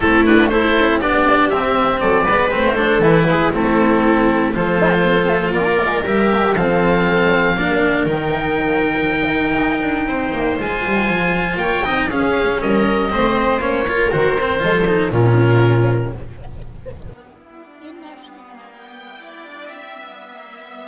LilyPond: <<
  \new Staff \with { instrumentName = "oboe" } { \time 4/4 \tempo 4 = 119 a'8 b'8 c''4 d''4 e''4 | d''4 c''4 b'4 a'4~ | a'4 c''2 d''4 | e''4 f''2. |
g''1~ | g''4 gis''2 g''4 | f''4 dis''2 cis''4 | c''2 ais'2 | }
  \new Staff \with { instrumentName = "viola" } { \time 4/4 e'4 a'4 g'2 | a'8 b'4 a'4 gis'8 e'4~ | e'4 a'2 ais'4~ | ais'4 a'2 ais'4~ |
ais'1 | c''2. cis''8 dis''8 | gis'4 ais'4 c''4. ais'8~ | ais'4 a'4 f'2 | }
  \new Staff \with { instrumentName = "cello" } { \time 4/4 c'8 d'8 e'4 d'4 c'4~ | c'8 b8 c'8 d'8 e'4 c'4~ | c'4 f'2. | g'4 c'2 d'4 |
dis'1~ | dis'4 f'2~ f'8 dis'8 | cis'2 c'4 cis'8 f'8 | fis'8 c'8 f'8 dis'8 cis'2 | }
  \new Staff \with { instrumentName = "double bass" } { \time 4/4 a2 b4 c'4 | fis8 gis8 a4 e4 a4~ | a4 f2 ais4 | g4 f2 ais4 |
dis2. dis'8 d'8 | c'8 ais8 gis8 g8 f4 ais8 c'8 | cis'4 g4 a4 ais4 | dis4 f4 ais,2 | }
>>